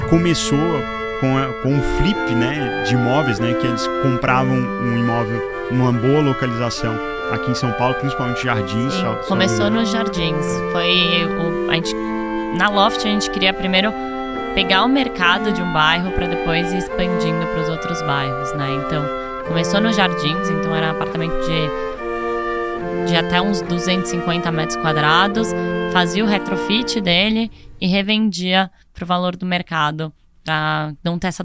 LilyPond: <<
  \new Staff \with { instrumentName = "oboe" } { \time 4/4 \tempo 4 = 71 e''2 f''4 g''8 f''8 | e''4 d''2 e''4 | f''4 g''8 f''8 e''4 f''8 e''8 | d''2 c''4 d''4 |
e''2 f''4 g''4 | f''2 e''4 d''4~ | d''4 dis''4 d''4 c''4 | d''8 dis''8 d''4 c''4 ais'4 | }
  \new Staff \with { instrumentName = "flute" } { \time 4/4 cis''2 a'4 g'4 | c''4 b'2 cis''4 | d''2 c''2~ | c''4 b'4 a'4 g'4~ |
g'2 a'4 g'4 | c''4 d''4. c''4. | b'4 c''4 f'2~ | f'1 | }
  \new Staff \with { instrumentName = "viola" } { \time 4/4 a'2 f'8 e'8 d'4 | e'8 f'8 g'2. | a'4 g'2 f'8 g'8 | a'4 g'8 f'8 e'4 d'4 |
c'2. d'4 | a'4 g'2 a'4 | g'4. a'8 ais'4 a'4 | ais'4 ais4 a4 d'4 | }
  \new Staff \with { instrumentName = "double bass" } { \time 4/4 a2 d'8 c'8 b4 | c'4 g4 g'8 f'8 e'4 | d'8 c'8 b4 c'8 b8 a8 g8 | f4 g4 a4 b4 |
c'4 ais4 a4 b4 | a4 b4 c'4 f4 | g4 c'4 ais4 f4 | ais2 f4 ais4 | }
>>